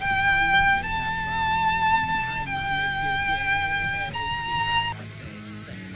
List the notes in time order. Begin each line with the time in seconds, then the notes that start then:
0.00 G5
0.83 A5
2.46 G5
4.13 A#5